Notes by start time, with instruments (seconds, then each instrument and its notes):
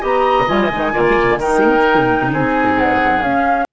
0.00 bassoon B3, clarinet G4, oboe D#5, flute A#5
0.46 bassoon G3, clarinet F4, flute G#5
0.70 bassoon G#3, clarinet D#4
0.92 bassoon A#3, clarinet F4, oboe D5
1.37 bassoon D#3, clarinet D#4, oboe A#4, flute G5
2.32 bassoon C4, oboe G#4, flute G#5
2.78 flute F#5
3.20 bassoon C#4, clarinet C#4, flute F5